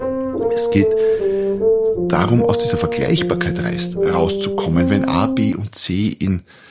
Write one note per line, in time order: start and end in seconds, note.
0.00 0.37 C4
0.39 0.79 A#3
0.79 1.18 A3
1.19 1.58 G3
1.60 1.95 A3
1.95 2.35 F3
2.37 3.15 A#3
3.15 3.94 F3
3.95 4.74 G3
4.74 5.53 C4